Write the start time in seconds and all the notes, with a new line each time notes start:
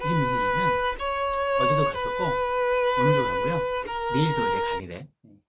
0.00 B4
0.99 C#5
1.94 B4
3.86 A#4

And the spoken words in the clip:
이게 무슨 얘기냐면 어제도 갔었고 오늘도 가고요. 내일도 이제 가게 돼.